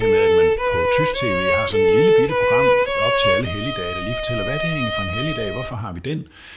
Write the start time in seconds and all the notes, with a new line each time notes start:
0.00 A4
0.57 B4
1.13 C#5
1.72 A4
2.28 B4
2.85 C#5
3.43 D#5